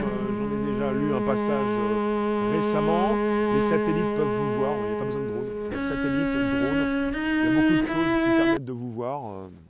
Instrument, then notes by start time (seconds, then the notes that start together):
cello
0.00 G#3
5.73 C#4
7.13 D#4
7.87 E4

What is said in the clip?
Euh, j'en ai déjà lu un passage euh, récemment. Les satellites peuvent vous voir. Il n'y a pas besoin de drone. Il y a satellite, drone. Il y a beaucoup de choses qui permettent de vous voir, euh,